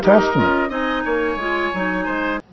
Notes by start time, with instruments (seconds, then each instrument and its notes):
0.00 bassoon D#4, clarinet G4, oboe A#4, flute D#5
0.35 bassoon C#4, clarinet F4
0.69 bassoon C4, clarinet D#4, oboe D#5, flute G#5
1.04 bassoon A#3, oboe C#5
1.36 bassoon G#3, clarinet F4
1.73 bassoon F#3, clarinet D#4
2.05 bassoon G#3, oboe C5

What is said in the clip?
Testament.